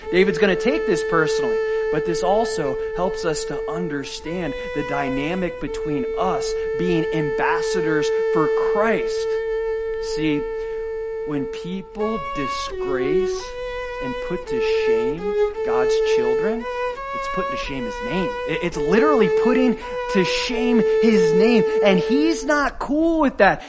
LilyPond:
\new Staff \with { instrumentName = "viola" } { \time 4/4 \tempo 4 = 85 a'1~ | a'2 b'2 | a'1~ | a'1~ |
a'4 cis''4 fis'4 b'4~ | b'8 a'4 gis'8 a'4. b'8 | cis''4 b'4. a'4. | b'4 a'2. | }